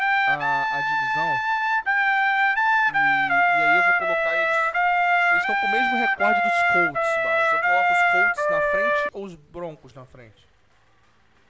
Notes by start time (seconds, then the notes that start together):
0.00 G5
0.39 A5
1.85 G5
2.56 A5
2.93 G5
3.29 F5
4.00 E5
4.73 F5
5.43 G5
6.19 F5
6.94 E5
7.62 F5
8.37 D5